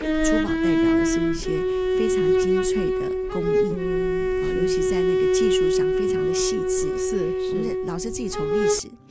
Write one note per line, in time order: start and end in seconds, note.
0.01 0.46 D#4
0.46 1.40 E4
1.44 3.29 F#4
3.29 3.76 G#4
3.76 8.32 F#4
8.32 8.79 G#4